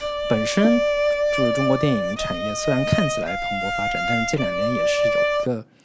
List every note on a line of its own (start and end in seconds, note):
0.00 2.16 D5
2.16 3.25 D#5
3.27 4.36 F5
4.37 5.46 D5